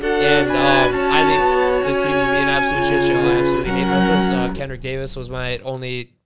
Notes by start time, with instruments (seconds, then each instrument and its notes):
0.00 cello D4, viola F#4, violin A4 F#5
0.48 violin B4 G#5
0.90 cello C#4, violin C#5 A5
1.37 cello B3
1.82 cello C#4, violin G#5
2.73 cello C#3, viola F4
3.22 violin B4
3.64 cello F#3, viola C#4, violin A#4 F#5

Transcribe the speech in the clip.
And um, I think this seems to be an absolute shit show. I absolutely hate Memphis. Uh, Kendrick Davis was my only